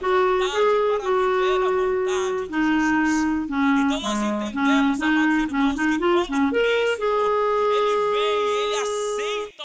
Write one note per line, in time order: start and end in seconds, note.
0.01 0.51 F#4
0.51 1.01 G#4
1.02 2.49 F#4
2.49 3.48 D#4
3.48 3.98 C#4
4.01 4.51 G#3
4.53 4.97 C#4
4.97 5.47 D#4
5.49 5.74 C#4
5.74 5.99 D#4
5.99 6.24 F4
6.28 6.52 C#4
6.52 6.98 A#4
6.98 9.48 G#4